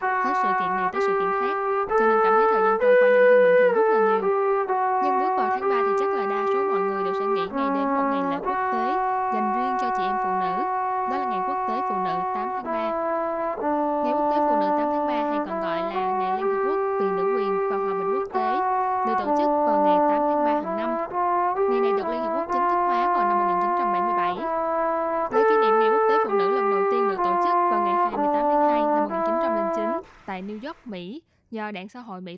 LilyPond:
\new Staff \with { instrumentName = "trombone" } { \time 4/4 \tempo 4 = 64 fis'4 g'4 a'4 b'4 | a'8 g'8 fis'4 g'2 | cis'4 fis'2.~ | fis'4. e'4 d'4.~ |
d'8 e'8 fis'8 g'2 fis'8~ | fis'8 d'4. e'8 f'8 g'8 e'8 | f'2 e'4 a'4 | g'4 f'4 d'4 e'4 | }